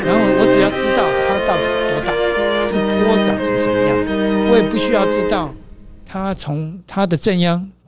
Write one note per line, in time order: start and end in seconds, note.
0.00 0.69 C3
0.00 0.70 D#4
0.00 0.67 G4
0.00 0.69 C5
0.69 1.03 C4
0.69 1.36 G4
0.69 2.04 C5
0.69 2.04 D#5
1.03 1.36 A#3
1.36 2.03 A3
1.36 2.70 F4
2.04 2.35 A#3
2.04 3.39 A#4
2.04 2.71 D5
2.35 2.69 G#3
2.70 3.38 G3
2.70 5.42 D#4
2.70 3.37 D#5
3.37 4.06 G#3
3.37 4.05 G#4
3.37 4.04 C5
4.05 4.71 G3
4.05 4.73 A#4
4.05 4.74 D#5
4.71 5.38 G#3
4.71 5.41 G#4
4.71 5.41 C5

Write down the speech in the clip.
然后我只要知道它到底有多大，是坡长成什么样子，我也不需要知道它从它的正央